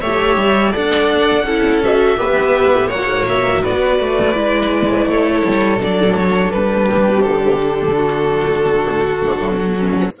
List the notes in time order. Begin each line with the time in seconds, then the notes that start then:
0.00 A3 G4 C#5 E5
0.36 G3
0.71 D4 A4 D5 F#5
1.44 C#4 E4 A4
1.83 F#4 E5
2.17 B3 G4 B4
2.87 A#3 F#4 C#5 F#5
3.28 E5
3.62 B3 B4 D5
3.99 A3
4.34 G#3 E4
5.05 A3 A4 C#5
5.44 G3
5.78 F#3 D4 D5
6.15 C#5
6.51 G3 B4
6.89 G4
7.22 D3 A4
7.96 F#4
9.40 F#3
9.79 C#4